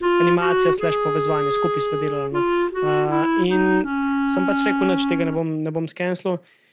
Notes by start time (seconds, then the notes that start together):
0.00 F4
0.38 F#4
0.77 G#4
2.31 F4
2.71 F#4
3.07 E4
3.47 D#4
3.83 C#4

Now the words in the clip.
animacija, slash povezovanje, skupaj sva delala. No. Uh, in sem pač rekel, da tega ne bom, bom skenslil.